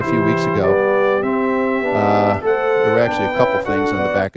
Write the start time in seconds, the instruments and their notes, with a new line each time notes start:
0.00 tuba E3, trombone E4, horn G4, trumpet C5
0.62 tuba G3, trombone B3, trumpet D5
1.22 tuba C4, trombone C4, trumpet E5
1.81 tuba B3, trombone D4
2.41 tuba A3, trombone A4, horn C5, trumpet F#5
3.02 tuba B3, trombone D4, horn B4, trumpet G5
3.33 tuba C#4, trombone E4
3.64 tuba D4, trombone F#4, horn A4, trumpet F#5
3.95 tuba B3, horn D5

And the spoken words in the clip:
a few weeks ago. Uh, there were actually a couple things on the back